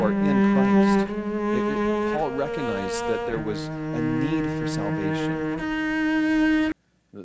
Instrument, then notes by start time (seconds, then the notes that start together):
cello
0.00 G3
1.06 G#3
2.19 A#3
3.36 D#3
5.58 D#4